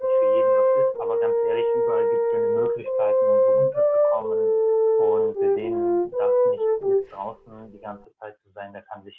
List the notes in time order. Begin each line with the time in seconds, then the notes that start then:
0.00 C5
0.95 A#4
2.84 C5
3.74 D5
4.21 A4
5.35 G4
5.62 F4
6.12 B4
6.57 A4
6.81 G4